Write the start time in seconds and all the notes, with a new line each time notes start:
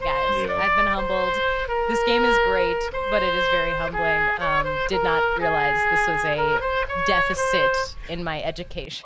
0.00 C5
0.48 D5
0.97 C5
1.68 A#4
2.93 C5
3.93 G#4
4.40 C#5
4.64 C5
4.92 A#4
5.40 G#4
6.36 A#4
6.60 C5
6.88 C#5
7.36 C5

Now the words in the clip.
guys. Yeah. I've been humbled. This game is great, but it is very humbling. Um, did not realize this was a deficit in my education.